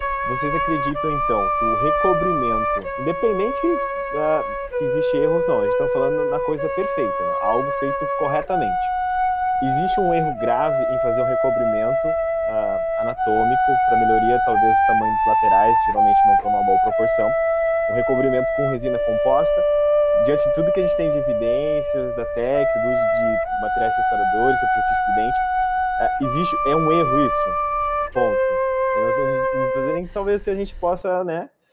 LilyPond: \new Staff \with { instrumentName = "flute" } { \time 4/4 \tempo 4 = 64 cis''4 d''2 cis''4~ | cis''4 b'2 cis''4~ | cis''4 fis''2 e''4~ | e''2 fis''4. g''8 |
a''4 g''8 fis''8 e''2 | d''1 | e''4 fis''2. | d''2 c''2 | }